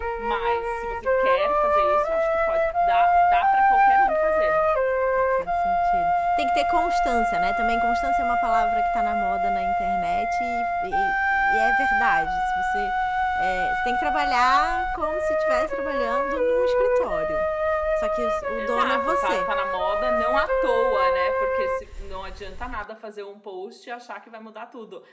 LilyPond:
\new Staff \with { instrumentName = "flute" } { \time 4/4 \tempo 4 = 88 ais'4. c''8 d''4 e''4 | f''4 g''4 dis''4 c''4 | f''1~ | f''1 |
g''2 fis''2~ | fis''2 dis''4 cis''4 | b'4 dis''2 cis''4~ | cis''4 dis''4 c''2 | }